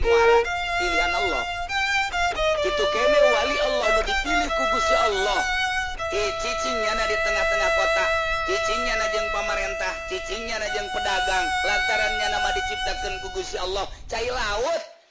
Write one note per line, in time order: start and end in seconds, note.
0.03 0.44 A#4
0.44 1.68 F5
1.68 2.11 G5
2.12 2.33 F5
2.35 2.56 D#5
2.56 3.82 D5
3.82 4.03 E5
4.06 4.25 G5
4.25 4.46 F5
4.48 5.11 E5
5.11 5.97 F#5
5.98 10.64 E5
10.64 13.62 F#5